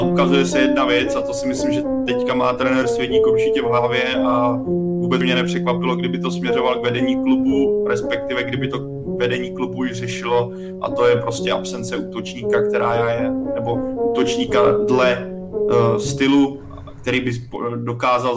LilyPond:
\new Staff \with { instrumentName = "tuba" } { \time 4/4 \tempo 4 = 116 f4 d'4 cis'4 d'8 c'8 | b4 c'8 ais8 a4 ais4 | c'4 f2.~ | f8 ais4 c'4 gis4 cis'8~ |
cis'8 cis4 fis2~ fis8~ | fis4 cis'4 fis2 | gis4 ais8 c'8 cis'8 c'8 ais4 | gis4 fis4 gis4 cis4 | }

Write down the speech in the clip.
ukazuje se jedna věc a to si myslím, že teďka má trenér Svědík určitě v hlavě a vůbec mě nepřekvapilo, kdyby to směřoval k vedení klubu, respektive kdyby to vedení klubu již řešilo a to je prostě absence útočníka, která je, nebo útočníka dle uh, stylu, který by dokázal